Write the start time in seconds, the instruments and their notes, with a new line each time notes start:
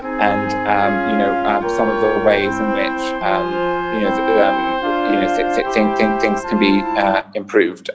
0.00 bassoon C4, clarinet D#4, oboe G#4, flute G#5
0.78 bassoon C#4, clarinet F4, flute F5
1.60 bassoon A#3, oboe C#5, flute G5
2.40 bassoon C4, clarinet E4, oboe C5
3.20 bassoon F3, clarinet F4, flute G#5
4.01 bassoon C4, clarinet E4, flute G5
4.79 bassoon D4, clarinet F4, flute F5
5.60 bassoon E4, clarinet G4, flute G5
6.42 clarinet F4, bassoon F4, flute A5
6.79 clarinet E4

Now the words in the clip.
and um, you know some of the ways in which you know, um, you know, th- th- th- things can be uh, improved.